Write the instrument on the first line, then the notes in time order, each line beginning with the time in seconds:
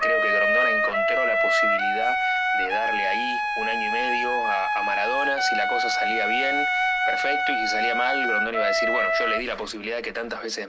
trumpet
0.00 D#5
0.92 E5
1.78 F#5
2.69 G#5
5.36 F#5
8.53 E5